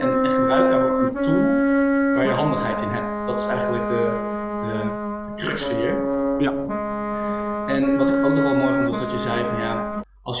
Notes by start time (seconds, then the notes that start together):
0.00 C4
1.14 C#4
2.24 G#3
5.59 C#3
6.68 G#3
7.80 C#4
8.90 G#3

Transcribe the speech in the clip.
En, en gebruik daarvoor een tool waar je handigheid in hebt. Dat is eigenlijk de, de, de crux hier. Ja. En wat ik ook nog wel mooi vond, was dat je zei van ja, als